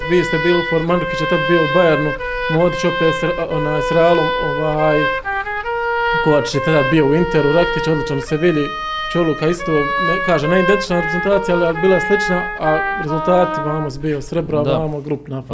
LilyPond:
\new Staff \with { instrumentName = "oboe" } { \time 4/4 \tempo 4 = 138 b'2 c''2~ | c''4 b'4 c''2 | b'2. c''4 | g'8 gis'8 ais'2 c''4 |
ais'2. dis''4~ | dis''2 cis''2 | c''4 gis'4 ais'4 gis'4~ | gis'4 g'4 dis'2 | }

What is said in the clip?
Vi ste bili u formu, Mandrukić je tad bio u Bayernu, Modić opet s, onaj, s Realom, ovaj, Kovačić je tada bio u Interu, Raktić odličan u Sevilji, Čoluka isto, ne, kaže, ne identična reprezentacija, ali, ali bila slična, a rezultati vamo bio srebro, da. vamo grupna faza.